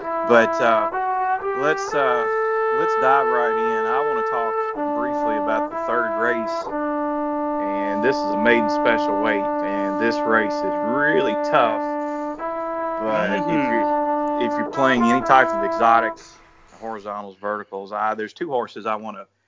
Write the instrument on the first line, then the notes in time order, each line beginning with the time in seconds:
trombone
0.00 E4
0.92 F#4
1.41 G4
1.90 A4
4.75 D4
5.70 E4
6.68 D4
12.38 E4
13.27 D4
14.73 E4
14.99 F4
15.21 E4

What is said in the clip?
But uh, let's uh, let's dive right in. I want to talk briefly about the third race, and this is a maiden special weight, and this race is really tough. But if Mhm. you if you're playing any type of exotics, horizontals, verticals, I there's two horses I want to